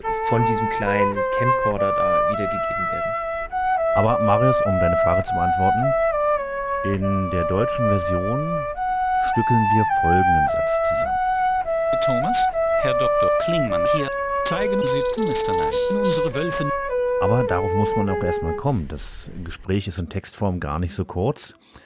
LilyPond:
\new Staff \with { instrumentName = "flute" } { \time 4/4 \tempo 4 = 103 a'4. b'8 c''4 d''4 | e''2 fis''8 e''8 d''4 | e''4 fis''4 e''8 d''8 cis''4 | d''2. fis''4 |
a''4 g''4 e''4 fis''4 | e''4 fis''8 e''8 d''4 e''8 d''8 | cis''4 b'4 a'4 b'4 | cis''4 b'4 a'4 gis'4 | }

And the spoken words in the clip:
von diesem kleinen Camcorder da wiedergegeben werden. Aber Marius, um deine Frage zu beantworten, in der deutschen Version stückeln wir folgenden Satz zusammen. Thomas, Herr Dr. Klingmann hier, zeigen Sie Mr. Knight in unsere Wölfe. Aber darauf muss man auch erstmal kommen. Das Gespräch ist in Textform gar nicht so kurz.